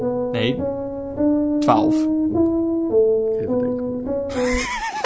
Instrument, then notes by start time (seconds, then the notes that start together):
tuba
0.00 B3
0.58 C#4
1.16 D4
1.72 D#4
2.34 E4
2.90 A3
3.47 B3
4.06 C#4
4.34 B3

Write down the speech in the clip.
Nee. Twaalf. Ik ga even denken voor je.